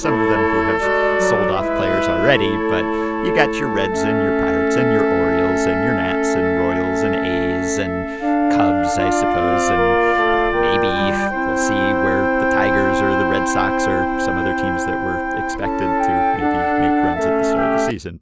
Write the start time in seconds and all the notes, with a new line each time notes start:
0.00 A3 E4 A4 C#5
0.79 G#3 F#4 D5
1.18 F#3
1.54 G#3 E4 B4 E5
2.31 A3 A4 C#5
3.90 C#4 E5
8.18 D4 F5
8.95 F4 D5
9.37 C4
9.75 A#3
10.16 A3
10.51 A#3 G5
10.94 G3
11.30 C4 E4 C5
15.57 C#4 A4 A5
15.98 G5
16.37 D4 F#5
17.14 A3 C#4 E5
17.56 G4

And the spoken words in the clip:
Some of them who have sold off players already, but you got your Reds and your Pirates and your Orioles and your Nats and Royals and A's and Cubs, I suppose, and maybe we'll see where the Tigers or the Red Sox or some other teams that were expected to maybe make runs at the start of the season